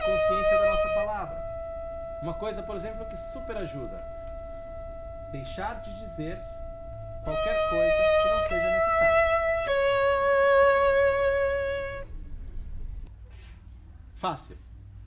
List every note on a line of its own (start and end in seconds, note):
0.00 1.16 D#5
1.16 7.30 E5
7.30 8.48 D#5
8.50 9.67 E5
9.67 12.02 C#5